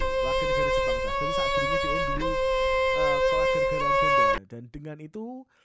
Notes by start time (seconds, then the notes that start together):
0.00 C5
1.08 C#5
2.20 C5
3.80 C#5